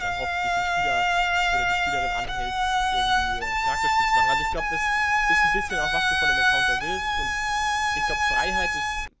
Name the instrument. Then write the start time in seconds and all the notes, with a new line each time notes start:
violin
0.00 F5
2.28 F#5
3.41 A5
4.57 G#5
5.69 F#5
6.80 G#5